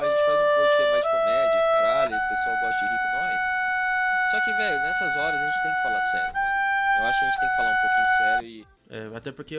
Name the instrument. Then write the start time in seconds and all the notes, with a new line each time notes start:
clarinet
0.00 D5
1.03 E5
2.10 F#5
6.33 G5
7.37 F#5